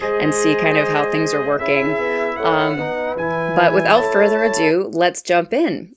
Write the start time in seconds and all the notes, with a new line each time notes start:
0.00 G#3 G#4 C5 D#5
1.56 C#4 E4 G#4 E5
1.98 B3
2.36 A3 C#5 F#5
2.76 B3 D#4 B4
3.16 E3 E4 G#5
3.93 A3 C#5 A5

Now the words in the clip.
and see kind of how things are working. Um, but without further ado, let's jump in.